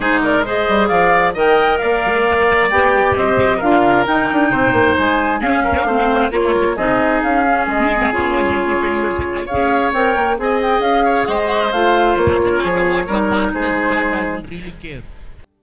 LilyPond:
<<
  \new Staff \with { instrumentName = "flute" } { \time 4/4 \tempo 4 = 133 c''8 d''8 dis''4 f''4 g''4 | f''2 g''4 dis''4 | f''4 g''2 gis''4 | f''2 cis''4 dis''4 |
f''4 dis''4 cis''2~ | cis''4 f''4 g''4 gis''8 g''8 | f''4 dis''4 f''4 cis''4~ | cis''2 c''2 | }
  \new Staff \with { instrumentName = "oboe" } { \time 4/4 gis'8 ais'8 c''4 d''4 dis''4 | d''2. c''4 | ais'2 c''2 | gis'8 ais'8 c''4 ais'4 gis'4~ |
gis'1~ | gis'4 cis''2 dis''4~ | dis''8 cis''8 c''2~ c''8 ais'8 | gis'4 ais'4 gis'2 | }
  \new Staff \with { instrumentName = "clarinet" } { \time 4/4 dis'4 gis'2 ais'4~ | ais'2 g'2 | f'4 dis'2. | cis'4 c'4 f'4 dis'4~ |
dis'8 cis'4 c'8 f'2~ | f'4 gis'4 ais'4 gis'4~ | gis'2 f'2~ | f'4 dis'2. | }
  \new Staff \with { instrumentName = "bassoon" } { \time 4/4 gis4. g8 f4 dis4 | ais2 b4 c'4 | d'4 dis'8 d'8 c'8 ais8 gis4 | cis'4 a4 ais4 c'4 |
cis'4 gis4 cis2~ | cis4 cis'4 c'8 ais8 c'4 | cis'4 gis4 a4 ais4 | f4 g4 gis2 | }
>>